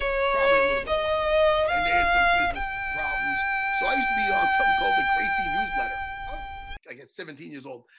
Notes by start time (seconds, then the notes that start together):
0.00 C#5
0.86 D#5
1.68 F5
2.54 G5